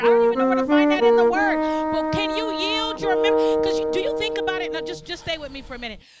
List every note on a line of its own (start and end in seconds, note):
0.00 0.33 A#3
0.34 0.66 C4
0.66 0.98 D4
0.98 1.32 A#3
1.33 2.99 D#4
2.99 4.99 D#3